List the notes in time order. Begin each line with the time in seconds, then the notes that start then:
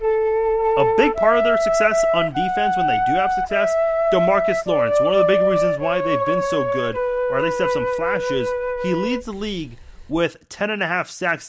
0.00 A4
1.14 E5
2.32 F#5
3.49 E5
4.65 D5
5.78 C#5
6.93 B4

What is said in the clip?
A big part of their success on defense when they do have success, Demarcus Lawrence, one of the big reasons why they've been so good, or at least have some flashes, he leads the league with 10.5 sacks.